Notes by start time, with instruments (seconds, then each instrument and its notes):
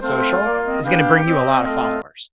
0.00 bassoon A3, clarinet C4, oboe F4, flute C5
0.41 clarinet A#3, bassoon A#3, flute D5
0.63 clarinet C4, flute D#5
0.83 bassoon B3, clarinet D4, oboe G4, flute F5
1.25 clarinet C4, bassoon C4, flute D#5
1.63 bassoon A3, oboe F4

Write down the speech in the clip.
social is going to bring you a lot of followers.